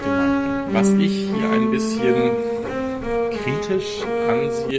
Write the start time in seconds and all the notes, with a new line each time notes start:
0.00 C#4
0.67 G3
1.32 A3
1.97 A#3
2.68 C4
3.02 A#3
3.34 G#3
4.04 A#3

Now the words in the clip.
den Markt bringen. Was ich hier ein bisschen kritisch ansehe,